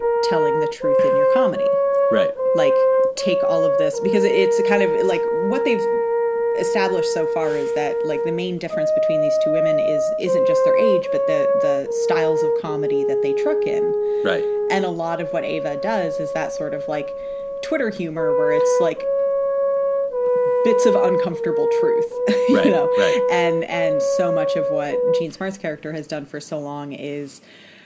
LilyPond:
\new Staff \with { instrumentName = "horn" } { \time 4/4 \tempo 4 = 76 ais'4 c''4 cis''4 c''4 | cis''4 ais'2.~ | ais'2. dis''4~ | dis''4 c''4 cis''4 ais'4 |
gis'2. cis''4~ | cis''2. b'4 | cis''4. b'4. ais'4 | b'2 cis''4. b'8 | }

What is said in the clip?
telling the truth in your comedy. Right. Like, take all of this because it's a kind of like what they've established so far is that like the main difference between these two women is isn't just their age but the the styles of comedy that they truck in Right. and a lot of what Ava does is that sort of like Twitter humor where it's like bits of uncomfortable truth, you Right, know. right. And and so much of what Jean Smart's character has done for so long is